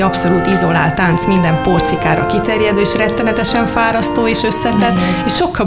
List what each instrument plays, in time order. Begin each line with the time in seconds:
0.00 bassoon F3, clarinet C4, oboe A4, flute F5
0.97 bassoon F4, clarinet F4, oboe C5, flute A5
1.47 bassoon C4, clarinet D#4, flute G5
1.75 bassoon A#3
1.97 bassoon A3, clarinet F4, flute F5
2.44 bassoon A#3, oboe A#4, flute D5
3.45 bassoon C4, clarinet D#4, flute G5
3.70 flute G#5
3.92 bassoon D4, clarinet F4, flute A#5
4.43 bassoon D#4, clarinet F#4, oboe D#5
4.93 bassoon C4, clarinet D#4, flute G#5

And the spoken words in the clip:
abszolút izolált tánc, minden porcikára kiterjedő, és rettenetesen fárasztó és összetett, Nehéz. és sokkal